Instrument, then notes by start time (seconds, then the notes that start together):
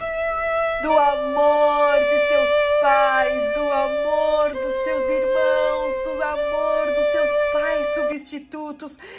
violin
0.00 E5
0.88 D5
4.53 C5
6.34 D5